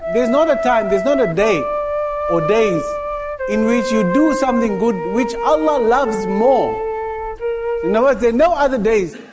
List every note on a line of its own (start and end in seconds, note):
0.00 1.35 E5
1.36 3.38 D5
3.38 4.67 C5
4.67 6.02 A#4
6.02 7.37 A4
7.39 8.07 A#4